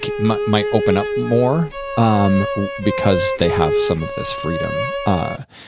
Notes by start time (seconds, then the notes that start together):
0.00 G#4
1.71 C#5
2.81 C5
3.40 G#4
3.99 C#5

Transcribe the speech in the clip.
might open up more um, because they have some of this freedom uh,